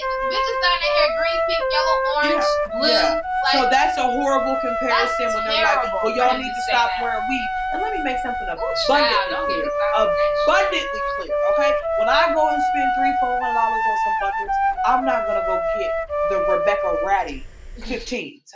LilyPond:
\new Staff \with { instrumentName = "flute" } { \time 4/4 \tempo 4 = 112 c''4. d''8 e''4 c''4 | d''4 e''4 fis''2 | e''1 | fis''1 |
e''8 d''8 cis''4 d''2 | cis''4 d''4 e''4 fis''4~ | fis''4 a''4. g''16 a''16 g''8 fis''8 | e''2 d''2 | }